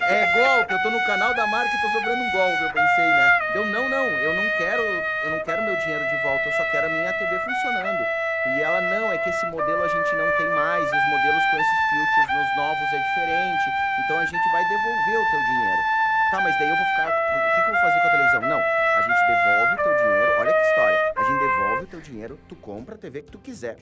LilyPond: \new Staff \with { instrumentName = "trumpet" } { \time 4/4 \tempo 4 = 88 f''4 fis''4 gis''4 fis''4 | f''4 dis''2. | e''2. fis''8 e''8~ | e''2 d''2 |
g''4 a''4 g''2~ | g''4 a''2. | g''4 e''4 f''4 e''4 | f''4 d''4 dis''4 c''4 | }